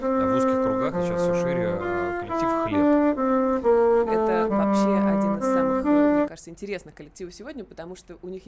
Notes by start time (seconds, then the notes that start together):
0.00 C4
0.92 F3
1.79 F4
2.28 E4
2.70 D4
3.15 C4
3.62 A#3
4.05 A3
4.49 G3
5.39 C4
5.83 D4